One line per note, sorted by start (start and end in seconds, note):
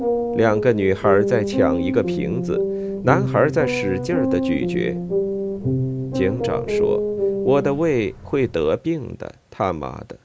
0.00 0.49 A#3
0.49 1.00 G#3
1.03 1.52 G3
1.52 2.02 C4
2.02 2.52 F3
2.52 3.03 G3
3.06 3.57 C3
3.57 4.09 B3
4.11 4.60 C4
4.60 5.09 F3
5.09 5.60 G3
5.64 6.12 C3
6.12 6.38 C4
6.39 6.65 A#3
6.66 7.17 G#3
7.17 7.69 G3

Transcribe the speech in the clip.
两个女孩在抢一个瓶子，男孩在使劲儿的咀嚼。警长说。我的胃会得病的，他妈的！